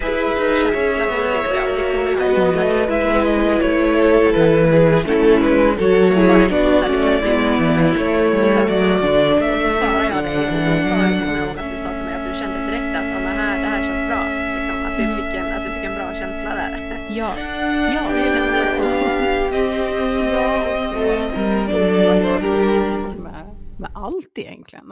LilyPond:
<<
  \new Staff \with { instrumentName = "violin" } { \time 4/4 \tempo 4 = 83 e''2. dis''4 | e''8 dis''8 cis''4 b'4 a'8 b'8 | cis''4 d''2 cis''4 | d''4 e''4 fis''2 |
e''1~ | e''1 | fis''4 g''4 f''4 dis''4~ | dis''2 d''8. c''16 ais'4 | }
  \new Staff \with { instrumentName = "violin" } { \time 4/4 b'4 cis''2 b'4~ | b'4. a'4 gis'8 e'4 | a'8 gis'8 fis'4 e'2 | fis'4 a'2.~ |
a'1~ | a'1~ | a'4 g'2.~ | g'4 a'8 ais'8 a'4 g'4 | }
  \new Staff \with { instrumentName = "viola" } { \time 4/4 gis'2 fis'2 | e'2. cis'4 | fis'8 e'8 d'8 cis'8 b4 a4~ | a8 d'4 cis'8 d'2 |
cis'1~ | cis'1 | d'2. c'4~ | c'2 d'2 | }
  \new Staff \with { instrumentName = "cello" } { \time 4/4 e'8 dis'8 cis'8 b8 ais4 b8 a8 | gis4 a4 e4 a8 gis8 | fis4 b8 a8 gis8 e8 a8 g8 | fis8 d8 a4 d8 e8 fis8 d8 |
a1~ | a1 | d'4 b2 c'4~ | c'4 a8 g8 fis4 g4 | }
>>